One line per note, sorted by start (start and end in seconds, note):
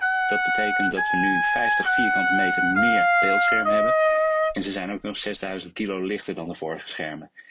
0.00 0.91 F#5
0.95 1.84 G#5
1.84 2.75 F#5
2.75 3.64 F5
3.64 4.55 D#5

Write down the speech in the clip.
Dat betekent dat we nu 50 vierkante meter meer beeldscherm hebben. En ze zijn ook nog 6000 kilo lichter dan de vorige schermen.